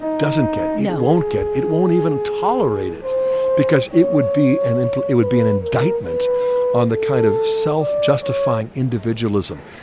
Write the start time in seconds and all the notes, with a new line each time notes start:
0.00 D#4
0.85 G#4
3.02 C5
3.91 C#5
5.19 B4
5.61 A#4
6.03 B4
6.89 A4
7.79 D5
8.20 C#5